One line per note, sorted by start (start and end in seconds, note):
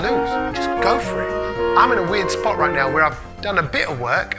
0.00 0.28 A#3
0.00 0.27 C#4
0.00 0.51 A#4
0.00 0.50 F#5
0.28 0.52 C4
0.28 0.53 D#4
0.51 0.76 C#4
0.51 1.03 F4
0.51 0.75 G#4
0.51 1.02 F5
0.75 1.01 A#3
0.75 1.00 C#5
1.02 1.27 F#3
1.02 1.54 F#4
1.02 2.51 A#4
1.02 1.52 D#5
1.29 1.54 G#3
1.54 2.04 A#3
1.54 2.04 F4
1.54 1.79 C#5
1.81 3.06 C5
2.04 2.54 D#3
2.04 2.54 F#4
2.51 3.04 F3
2.51 2.78 F4
2.51 3.01 A4
2.78 3.03 D#4